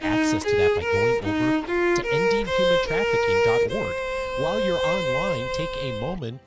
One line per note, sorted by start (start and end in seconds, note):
0.01 0.42 D#4
0.44 0.81 G#4
0.81 1.22 A#4
1.23 1.64 D#4
1.67 2.03 F4
2.03 2.44 A#4
2.46 2.86 C5
2.86 3.68 A#4
3.68 6.15 C5